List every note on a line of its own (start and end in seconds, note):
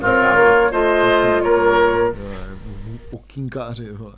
0.00 0.35 C4
0.00 0.71 F4
0.00 0.71 A#4
0.00 0.72 C#5
0.35 0.70 A#3
0.71 1.42 A3
0.71 2.12 F4
0.71 1.42 C5
0.71 1.41 D#5
1.41 2.14 A#3
1.41 2.14 A#4
1.41 2.12 C#5